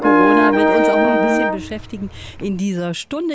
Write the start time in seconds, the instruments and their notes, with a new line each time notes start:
0.00 tuba D4, trombone F4, horn A#4, trumpet G#5
0.51 tuba D#4, trombone D#4, trumpet G5